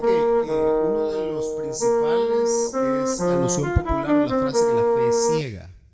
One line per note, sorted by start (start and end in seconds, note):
0.00 0.45 A#3
0.45 1.79 D#3
1.79 2.69 A#3
2.71 3.17 C4
3.18 3.61 F3
3.61 3.84 F4
3.84 4.06 E4
4.06 4.28 D4
4.28 4.51 C4
4.52 5.41 A#3